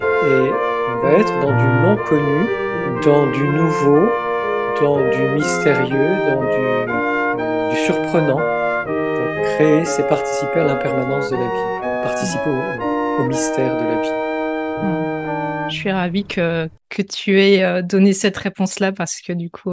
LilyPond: <<
  \new Staff \with { instrumentName = "trumpet" } { \time 4/4 \tempo 4 = 122 f''4 d''4 c''4 ais'4 | d''2 c''2 | d''2 dis''4 f''4 | g''4 dis''4 f''4 g''4~ |
g''4 f''4 dis''2 | f''2. ais''4 | gis''2 ais''4 g''4~ | g''1 | }
  \new Staff \with { instrumentName = "horn" } { \time 4/4 c''4. ais'4 a'8 f'4 | ais'2. a'4 | ais'2. gis'4 | g'4 c''4 ais'2~ |
ais'8 c''8 d''4 ais'4 c''4 | cis''2~ cis''8 b'8 ais'4 | dis''4 cis''8 b'8 ais'2~ | ais'1 | }
  \new Staff \with { instrumentName = "trombone" } { \time 4/4 f'2. d'4 | f'4 g'2 f'4~ | f'2 ais4 c'8 d'8 | dis'2 f'4 dis'4~ |
dis'4 f'4 g'4 gis'4~ | gis'2 cis'4 fis'4~ | fis'4 e'4 f'4 dis'4~ | dis'2. d'4 | }
  \new Staff \with { instrumentName = "tuba" } { \time 4/4 a4 ais4 f4 ais,4 | ais8 a8 g8 f8 dis4 f4 | ais4 gis4 g4 f4 | dis4 gis4 d'4 dis'4 |
dis4 ais4 dis4 gis4 | cis'4. b8 ais8 gis8 fis4 | b4 cis'4 d'4 dis'4~ | dis'2 dis2 | }
>>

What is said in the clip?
Et on va être dans du non connu, dans du nouveau, dans du mystérieux, dans du, euh, surprenant. Donc créer, c'est participer à l'impermanence de la vie, participer au, mystère de la vie. Mmh. Je suis ravie que, que tu aies euh, donné cette réponse-là parce que du coup,